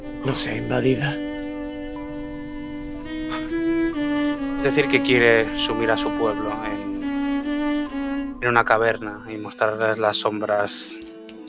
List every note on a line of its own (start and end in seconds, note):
0.00 3.05 D4
3.05 3.49 D#4
3.50 3.94 E4
3.94 4.37 D4
4.37 5.24 C#4
5.24 6.99 D4
7.01 7.44 C#4
7.44 7.88 D4
7.90 8.34 C#4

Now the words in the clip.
no sea invadida. Es decir, que quiere sumir a su pueblo en, en una caverna y mostrarles las sombras